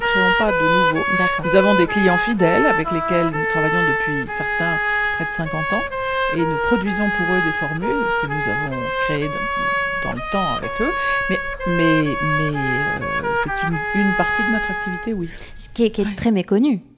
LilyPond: \new Staff \with { instrumentName = "oboe" } { \time 4/4 \tempo 4 = 127 ais'4 b'4 cis''4 b'4 | gis'4 a'4 e'4 a'4~ | a'4 gis'2~ gis'8 cis''8~ | cis''8 c''4 ais'4 gis'4.~ |
gis'8 ais'4 gis'4 c''4 cis''8~ | cis''4. dis''4 cis''4.~ | cis''8 c''4 cis''4 gis'4 cis''8 | ais'8 g'8 gis'2. | }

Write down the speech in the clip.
créons pas de nouveaux. Nous avons des clients fidèles avec lesquels nous travaillons depuis certains près de 50 ans et nous produisons pour eux des formules que nous avons créées dans le temps avec eux, mais mais, mais euh, c'est une, une, partie de notre activité, oui. Ce qui est, qui est très méconnu.